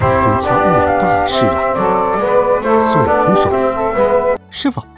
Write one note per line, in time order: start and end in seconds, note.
0.00 0.44 C4
0.00 0.43 E4
0.00 1.76 G4
0.00 0.43 C5
0.43 1.31 B3
0.43 1.29 D4
0.43 0.86 D5
0.86 1.30 F5
1.29 2.17 C4
1.29 1.75 C4
1.29 1.74 E5
1.74 2.17 F#3
1.74 2.21 A4
1.74 2.62 D5
2.17 2.60 G#3
2.17 2.64 B3
2.17 2.64 B4
2.60 3.04 A3
2.60 3.06 E4
2.60 3.28 A4
2.60 3.06 C5
3.06 3.49 B3
3.06 3.49 D4
3.06 3.50 D5
3.28 3.72 G4
3.49 3.93 C4
3.49 3.94 C4
3.49 4.37 E5
3.74 3.94 A4
3.94 4.37 G#3
3.94 4.37 B3
3.94 4.37 B4